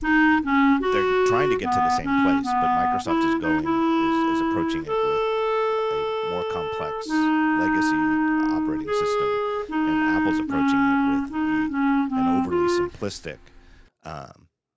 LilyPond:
\new Staff \with { instrumentName = "clarinet" } { \time 4/4 \tempo 4 = 149 dis'4 cis'4 fis'2 | b4 cis'4 b4. e'8~ | e'8 dis'8 e'2. | a'1~ |
a'4. dis'2~ dis'8~ | dis'2 gis'2 | dis'2 cis'2 | dis'4 cis'4 c'4 f'4 | }